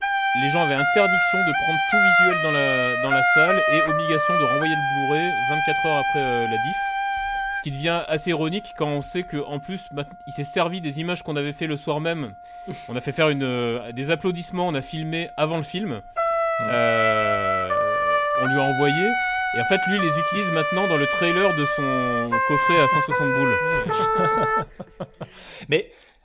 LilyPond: \new Staff \with { instrumentName = "trumpet" } { \time 4/4 \tempo 4 = 78 g''4 f''4 g''8 f''8 dis''4 | f''8 dis''8 d''4 g''2~ | g''2 f''2~ | f''1~ |
f''1~ | f''4 e''2 d''4 | fis''2 d''2~ | d''4 c''4 b'4 a'4 | }